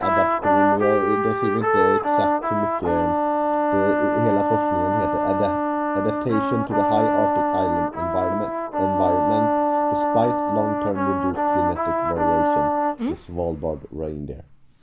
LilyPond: \new Staff \with { instrumentName = "trombone" } { \time 4/4 \tempo 4 = 148 e'4 d'4 g'2 | a'4 d'4 e'4 d'4~ | d'1~ | d'2.~ d'8 cis'8~ |
cis'8 d'2. e'8~ | e'4. d'2~ d'8~ | d'2. cis'4 | d'4 e'4 d'2 | }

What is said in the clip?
adaption. Jag, de skriver inte exakt hur mycket, det, hela forskningen heter Adaptation to the High Arctic Island Environment, environment despite long-term reduced genetic variation in Svalbard reindeer.